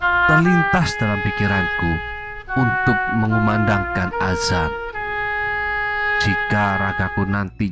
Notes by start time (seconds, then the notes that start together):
0.00 F4
0.43 G4
0.80 G#4
2.47 F#4
3.28 F4
4.11 A#4
4.93 G#4